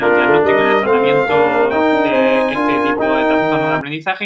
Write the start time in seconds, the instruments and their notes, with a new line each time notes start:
0.00 tuba A#3, trombone D4, horn F4, trumpet A#4
0.26 tuba A3
0.42 tuba G3, horn A#4, trumpet D#5
0.82 tuba A3, trombone C4, horn C5, trumpet F5
1.25 tuba A#3, trombone D4, horn A#4
1.70 trombone D#4, tuba D#4, trumpet G5
1.92 tuba D4
2.10 tuba C4, horn C5, trumpet G#5
2.54 tuba D4, trombone F4, horn A#4
2.98 tuba D#4, trombone D#4, trumpet G5
3.38 tuba D#3